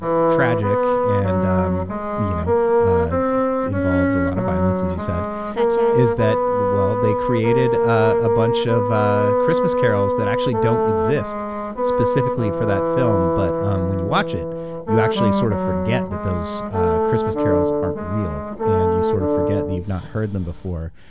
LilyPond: \new Staff \with { instrumentName = "bassoon" } { \time 4/4 \tempo 4 = 97 e4 b4 fis4 gis4 | ais4 c'4 cis'4 fis4 | gis4 ais4 b2 | ais2 b2~ |
b4 a4 gis4 b4 | e1 | a8 g8 fis4 gis4 a4 | d4 gis4 a4 d4 | }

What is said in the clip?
tragic and um, you know uh, involves a lot of violence, as you said, Such as is that well they created uh, a bunch of uh, Christmas carols that actually don't exist specifically for that film, but um, when you watch it, you actually sort of forget that those uh, Christmas carols aren't real, and you sort of forget that you've not heard them before.